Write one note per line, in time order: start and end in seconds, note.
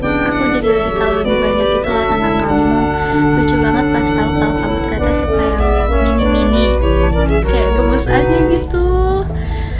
0.00 0.61 B3
0.00 0.62 D4
0.00 0.63 D5
0.00 0.31 G5
0.31 0.61 F#5
0.61 1.22 A3
0.61 0.92 A4
0.61 1.26 C#5
0.61 1.24 E5
0.92 1.23 G4
1.23 1.85 B3
1.23 1.55 F#4
1.23 1.86 B4
1.23 1.83 D5
1.55 1.83 G4
1.83 2.46 C#4
1.83 2.14 F#4
1.83 4.96 A4
1.83 2.45 E5
2.18 2.46 E4
2.46 4.63 D4
2.46 3.09 D4
2.46 5.58 F#5
3.10 4.33 D3
4.33 4.64 D4
4.64 4.96 C#4
4.64 4.95 E4
4.96 5.26 B3
4.96 5.27 D4
4.96 5.89 D5
5.26 5.57 A3
5.26 5.55 C#4
5.55 5.88 G#3
5.55 5.86 B3
5.55 6.18 E5
5.87 6.19 A#3
5.87 6.18 C#4
5.87 6.49 C#5
6.18 6.80 B3
6.18 6.51 D4
6.18 6.80 D5
6.49 6.80 F#4
6.49 7.11 B4
6.80 7.42 E3
6.80 7.11 G4
6.80 7.12 C#5
7.12 7.41 C#4
7.12 7.27 A#4
7.12 7.28 D5
7.27 7.41 G#4
7.27 7.44 E5
7.41 8.04 F#3
7.41 7.72 F#4
7.41 8.03 A#4
7.47 8.06 C#5
7.74 8.04 E4
8.04 8.67 B2
8.04 8.66 D#4
8.04 8.67 F#4
8.04 8.68 B4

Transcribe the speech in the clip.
aku jadi lebih tahu lebih banyak gitu loh tentang kamu. Lucu banget pas tahu kalau kamu ternyata suka yang mini mini kayak gemes aja gitu